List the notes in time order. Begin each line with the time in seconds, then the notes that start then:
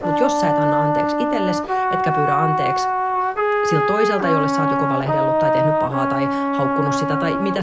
0.01 D4
1.68 F#4
3.36 G#4
4.20 C#4
5.07 D#4
5.90 C#4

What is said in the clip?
Mutta jos sä et anna anteeksi itsellesi, etkä pyydä anteeksi siltä toiselta, jolle sä oot joko valehdellut tai tehnyt pahaa tai haukkunut sitä tai mitä